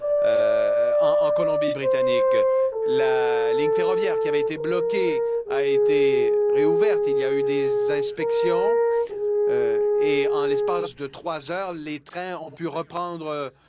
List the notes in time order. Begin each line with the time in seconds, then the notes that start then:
0.00 D5
1.81 C5
2.72 A4
4.56 A#4
5.46 G#4
8.17 A#4
9.09 G#4